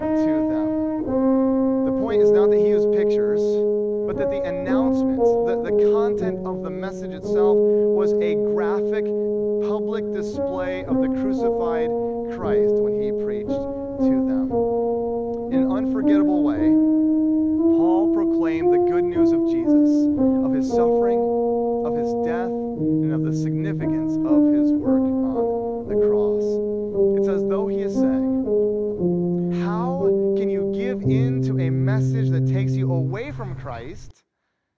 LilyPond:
\new Staff \with { instrumentName = "tuba" } { \time 4/4 \tempo 4 = 58 dis'4 c'4 gis2 | cis'8 c'8 ais8 gis8 fis4 gis4~ | gis2 cis'8 c'8 ais4 | gis4 cis'8 c'8 ais4 c'8 d'8 |
dis'4 e'4 f'8 e'8 d'8 c'8 | ais2 dis4 dis'8 d'8 | c'8 ais8 gis4 g4 c'8 gis8 | f4 g4 c2 | }